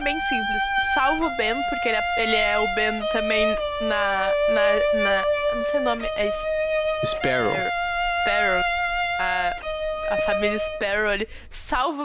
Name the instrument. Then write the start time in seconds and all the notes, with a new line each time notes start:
violin
0.00 G5
1.21 F5
3.00 D#5
3.59 D5
6.01 D#5
7.19 F5
9.62 D#5